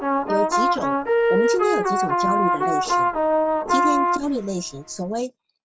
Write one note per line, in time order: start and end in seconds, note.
0.00 0.26 C#4
0.28 0.51 D#4
0.51 0.77 F4
0.80 1.05 C#4
1.05 1.57 A#4
1.59 1.84 G#4
1.84 2.09 F#4
2.09 2.59 F4
2.59 2.85 F#4
2.88 3.14 F4
3.14 3.66 D#4
3.69 4.21 F4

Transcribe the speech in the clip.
有几种，我们今天有几种焦虑的类型。今天焦虑类型，所谓